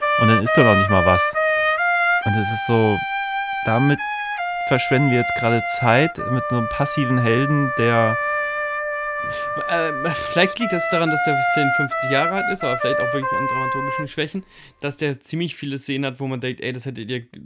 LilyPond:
\new Staff \with { instrumentName = "trumpet" } { \time 4/4 \tempo 4 = 136 d''4 dis''4 d''4 dis''4 | f''4 g''2.~ | g''4 gis''4 f''2~ | f''2 d''2~ |
d''1~ | d''1 | e''4 f''2 e''4 | f''8 e''8 d''4 c''2 | }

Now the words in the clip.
und dann ist da noch nicht mal was. Und es ist so, damit verschwenden wir jetzt gerade Zeit mit so einem passiven Helden, der Ähm, vielleicht liegt das daran, dass der Film 50 Jahre alt ist, aber vielleicht auch wirklich an dramaturgischen Schwächen, dass der ziemlich viele Szenen hat, wo man denkt, ey, das hättet ihr